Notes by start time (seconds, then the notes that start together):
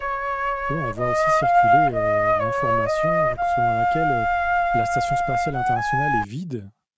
0.00 C#5
0.96 D#5
1.42 F5
1.92 D#5
2.39 C#5
2.86 D#5
3.36 F5
5.52 F#5
5.75 G#5